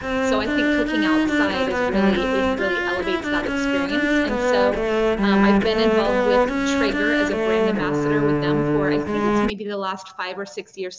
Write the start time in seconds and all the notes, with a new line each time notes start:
0.02 C4
0.45 D4
0.86 D#4
1.29 D4
1.52 C4
1.71 B3
1.92 G3
2.16 C4
2.58 F4
3.02 E4
3.23 D4
3.46 C#4
3.89 D4
4.28 B3
4.75 A3
5.18 G3
5.63 A3
6.05 B3
6.48 C#4
6.92 D4
7.31 A3
7.78 D3
9.05 G#3